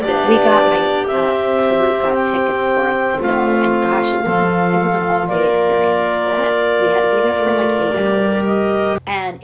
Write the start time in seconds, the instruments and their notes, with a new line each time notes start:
0.00 double bass B3, trombone D4, clarinet G4 D5
1.06 double bass C4, trombone C4, clarinet E5
2.14 clarinet G5
3.19 double bass A3, clarinet F4 F5
4.24 double bass F3, trombone F4, clarinet A4
5.27 double bass A#3, clarinet A#4 D5
7.39 double bass A3
7.94 double bass G3, trombone G4
8.45 clarinet D#5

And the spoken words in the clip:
day. We got my uh, Harut got tickets for us to go, and gosh, it wasn't. It was an all day experience. I bet. We had to be there for like eight hours, and